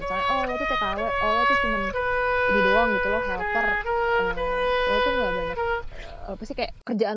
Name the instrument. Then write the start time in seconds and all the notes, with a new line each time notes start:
oboe
0.00 C#5
0.47 D#5
0.96 C#5
1.93 B4
3.38 G#4
3.84 A#4
4.36 B4
5.56 A#4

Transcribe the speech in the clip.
Misalnya, oh lo tuh TKW, oh lo tuh cuman ini doang gitu lo helper eh, lo tuh nggak banyak eh, apa sih kayak kerjaan